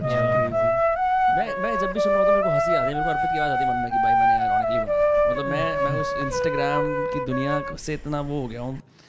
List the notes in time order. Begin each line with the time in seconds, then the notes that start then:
0.00 D#5
0.51 E5
0.95 F#5
1.45 C#5
1.95 D5
2.42 E5
2.91 F#5
3.90 G5
4.37 F#5
4.61 E5
4.86 D5
5.34 C#5
6.30 B4
7.29 C#5